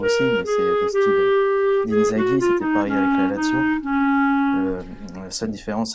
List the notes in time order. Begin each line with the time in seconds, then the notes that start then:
0.00 A#4
0.44 G#4
0.91 G4
1.88 G#4
2.15 F#4
2.38 F4
2.59 D#4
2.85 C#4
3.32 D#4
3.81 C#4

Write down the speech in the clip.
aussi, mais c'est le style d'Inzaghi, c'était pareil avec la Lazio. Euh, la seule différence,